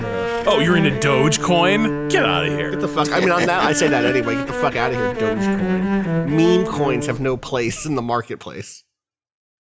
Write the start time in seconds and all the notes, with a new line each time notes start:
0.00 A#3
0.46 A3
0.68 G3
0.93 A3
1.35 D3
3.58 D4
4.23 C#4
4.49 B3
4.73 A#3
4.93 B3
5.15 A3
5.36 G3
5.59 F#3
5.82 G3
6.05 E3
6.30 A3
6.71 D3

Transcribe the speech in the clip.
Oh, you're into Dogecoin? Get out of here. Get the fuck. I mean, on that, I say that anyway. Get the fuck out of here, Dogecoin. Meme coins have no place in the marketplace.